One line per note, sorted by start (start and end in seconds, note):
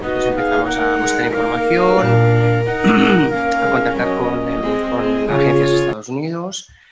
0.00 0.68 B3
0.00 1.96 D#4
0.00 0.34 F#4
0.00 0.34 D#5
0.35 0.65 G#4
0.35 0.65 F5
0.65 0.99 A#3
0.65 4.61 A#4
0.65 1.31 F#5
0.99 1.32 G#3
1.32 1.99 A#3
1.32 2.64 F5
1.96 2.66 A#2
1.96 2.62 D4
2.65 3.32 D#4
2.65 3.31 D#4
2.65 3.30 F#5
3.30 3.63 A#3
3.30 4.62 C#4
3.30 3.95 F5
3.63 3.96 G#3
3.96 4.62 F#3
3.96 5.29 D#5
4.62 5.29 G#3
4.62 5.28 C4
4.62 5.93 G#4
5.29 5.93 C#3
5.29 5.93 F4
5.29 5.93 C#5